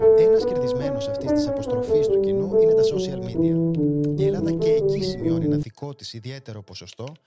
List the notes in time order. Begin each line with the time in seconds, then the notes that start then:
0.00 A3
0.41 B3
0.81 C#4
1.26 D4
1.45 C#4
1.66 B3
1.88 A3
2.08 G3
2.51 A3
2.91 F#3
3.34 E3
3.75 D3
4.17 G3
4.38 E3
4.59 A3
4.80 G3
4.98 F#3
5.21 E3
5.41 D3